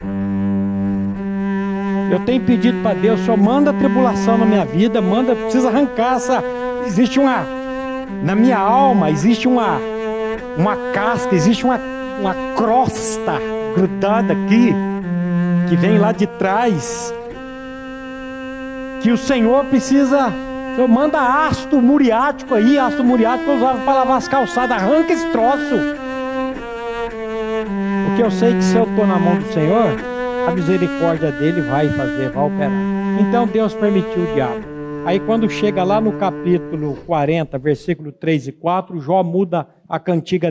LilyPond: \new Staff \with { instrumentName = "cello" } { \time 4/4 \tempo 4 = 52 g,4 g4 fis4 g4 | a4 b4 c'4 g4 | a4 b4 c'4 a4 | g4 f4 ais4 c'4~ |
c'2.~ c'8 d'8 | e'8 c'8 f'8 e'8 d'8 c'8 ais8 a8 | g8 fis8 g8 a8 b8 cis'8 d'4 | g4 a4 d2 | }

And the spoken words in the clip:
Eu tenho pedido para Deus, Senhor, manda tribulação na minha vida, manda, precisa arrancar essa. Existe uma. Na minha alma, existe uma, uma casca, existe uma uma crosta grudada aqui, que vem lá de trás, que o Senhor precisa. O Senhor manda ácido muriático aí, ácido muriático eu usava para lavar as calçadas, arranca esse troço. Porque eu sei que se eu estou na mão do Senhor, a misericórdia dele vai fazer, vai operar. Então Deus permitiu o diabo. Aí quando chega lá no capítulo 40, versículo 3 e 4, Jó muda a cantiga